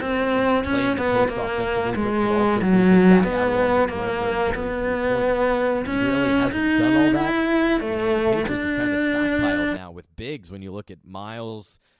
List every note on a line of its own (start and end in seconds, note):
0.00 0.64 C4
0.64 0.97 C#4
0.97 1.28 B3
1.28 1.93 A#3
1.95 2.60 G#3
2.61 3.23 F#3
3.23 3.88 B3
3.88 4.53 A#3
4.54 5.85 B3
5.85 6.51 C#4
6.51 7.15 D#4
7.15 7.80 E4
7.80 8.45 A3
8.48 9.76 D4